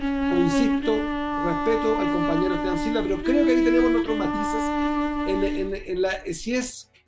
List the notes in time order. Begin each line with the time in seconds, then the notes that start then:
0.00 C#4
0.82 D4
3.24 E4
4.07 D4